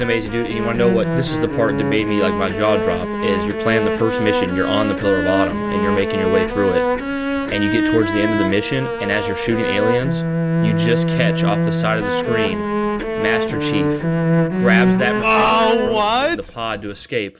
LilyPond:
\new Staff \with { instrumentName = "cello" } { \time 4/4 \tempo 4 = 120 b8 ais8 gis8 fis8 e8 dis8 cis4 | gis4 a4 gis4 a4 | b4 cis'4 d'4 gis4 | a4 b4 cis'4 dis'4 |
e'4 ais2 b4 | e1 | b8 a8 gis4 a4 d4 | e4 fis4 gis8 a8 b4 | }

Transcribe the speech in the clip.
amazing dude and you want to know what this is the part that made me like my jaw drop is you're playing the first mission you're on the pillar of autumn and you're making your way through it and you get towards the end of the mission and as you're shooting aliens you just catch off the side of the screen master chief grabs that Oh, what? the pod to escape